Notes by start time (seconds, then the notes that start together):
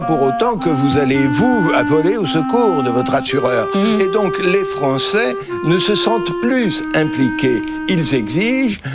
0.00 A#3
0.57 C4
1.12 D4
2.19 C4
3.28 G4
5.46 F4
6.57 D#4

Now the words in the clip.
pour autant que vous allez vous voler au secours de votre assureur. Mmh. Et donc, les Français ne se sentent plus impliqués. Ils exigent.